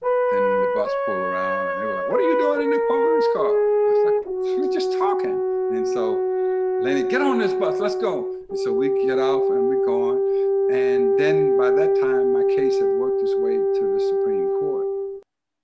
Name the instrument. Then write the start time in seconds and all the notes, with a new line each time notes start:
horn
0.02 B4
0.85 C#5
2.11 B4
2.55 A#4
3.37 G#4
4.25 F#4
8.49 G4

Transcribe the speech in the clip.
Then the bus pulled around and they were like, What are you doing in the police car? I was like, We're just talking. And so Lenny, get on this bus, let's go. And so we get off and we're going. And then by that time, my case had worked its way to the Supreme Court.